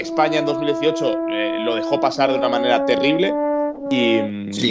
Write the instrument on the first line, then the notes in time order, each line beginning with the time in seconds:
horn
0.00 E4
2.13 C#4
3.20 D4
3.75 C#4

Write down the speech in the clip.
España en 2018 eh, lo dejó pasar de una manera terrible. Y, Sí.